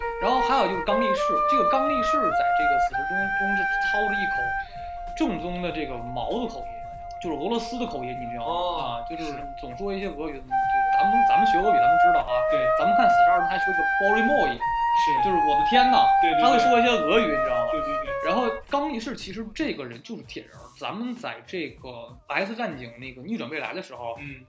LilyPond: \new Staff \with { instrumentName = "flute" } { \time 4/4 \tempo 4 = 103 ais'4. c''8 d''4 dis''4 | f''4 g''2. | f''1~ | f''1~ |
f''2 g''2 | f''4 dis''4 f''4 g''4~ | g''4 ais''4 gis''4 g''4 | f''4 dis''2 cis''4 | }